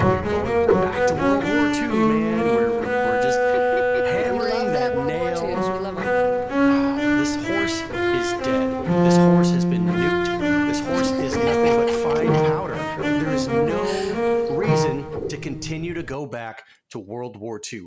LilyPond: \new Staff \with { instrumentName = "double bass" } { \time 4/4 \tempo 4 = 127 fis8 gis8 ais8 fis8 b8 cis'8 d'4 | a4 ais4 b2~ | b2.~ b8. fis16~ | fis8. b4 cis'4 d'4 e'16~ |
e'8. f'4 c'4 f4~ f16~ | f4 f'4 d'4 c'4 | ais2 dis4 dis'8 d'8 | c'8 ais8 gis4 ais4 dis4 | }